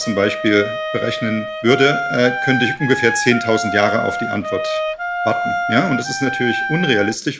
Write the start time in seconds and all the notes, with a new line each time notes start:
0.00 D#5
1.65 F5
2.22 G5
2.77 G#5
3.30 F5
4.41 D#5
4.97 F5
6.04 G5